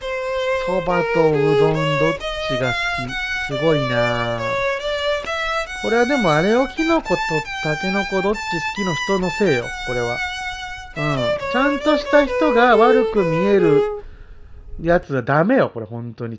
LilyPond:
\new Staff \with { instrumentName = "violin" } { \time 4/4 \tempo 4 = 137 c''2 ais'4 gis'4 | cis''4 dis''4 f''4 fis''4 | d''2 cis''4 d''4 | e''4 fis''2~ fis''8 g''8 |
a''4 g''2 a''4 | b''4 a''8 g''8 fis''2~ | fis''4 e''8 d''8 cis''4 d''8 cis''8 | b'4 a'4 b'4 gis'4 | }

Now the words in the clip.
そばとうどんどっちが好きすごいなこれはでもあれよ、キノコとタケノコどっち好きの人のせいよ、これは。うん。ちゃんとした人が悪く見えるやつはダメよ、これ本当に。